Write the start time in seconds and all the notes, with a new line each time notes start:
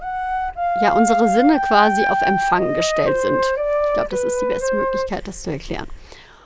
0.00 F#5
0.55 F5
1.53 G5
2.55 D#5
3.06 C5
3.56 D5
4.10 B4
4.60 C5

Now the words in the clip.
ja, unsere Sinne quasi auf Empfang gestellt sind. Ich glaube, das ist die beste Möglichkeit, das zu erklären.